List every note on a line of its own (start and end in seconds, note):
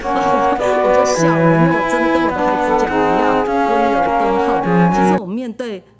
0.00 0.56 A#3
0.00 0.59 C#4
0.00 0.58 C#5
0.00 0.59 F#5
0.56 1.13 B3
0.56 1.16 F#4
0.56 2.61 B4
0.56 1.14 D5
1.14 1.72 E3
1.14 2.31 E4
1.14 2.29 G#5
1.72 2.29 E4
2.29 2.87 B3
2.29 2.87 D4
2.29 3.44 F#5
2.64 2.89 A4
2.87 3.45 C4
2.87 3.45 D#4
2.87 4.01 G#4
3.45 4.03 C#4
3.45 5.18 C#4
3.45 4.32 F5
4.01 4.63 A#3
4.01 4.59 A#4
4.34 4.60 F#5
4.60 4.91 F3
4.60 4.90 G#4
4.60 5.18 G#5
4.91 5.18 F#3
4.91 5.18 A#4